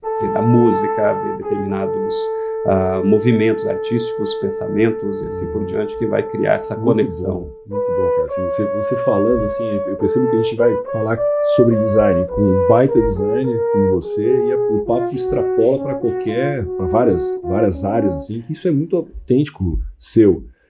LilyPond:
\new Staff \with { instrumentName = "horn" } { \time 4/4 \tempo 4 = 105 a'2~ a'8 gis'8 a'4~ | a'1~ | a'1~ | a'4. b'4 cis''4.~ |
cis''4. a'4 b'8 cis''8 d''8~ | d''8 cis''4 b'4 ais'8 gis'8 ais'8~ | ais'8 gis'4. f'8 fis'4 cis'8 | fis'8 f'8 fis'4. f'8 cis'4 | }